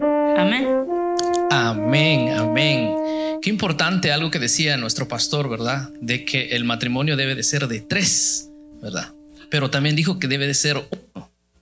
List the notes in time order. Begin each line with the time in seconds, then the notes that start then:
0.00 D4
0.59 C4
0.86 F4
1.73 D#4
3.43 D4